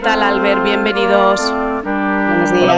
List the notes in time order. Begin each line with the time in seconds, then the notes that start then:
0.00 A3 C4 F4 C5
0.91 A#3 D5
1.36 A3 C4
1.82 G3 D4 G4 A#4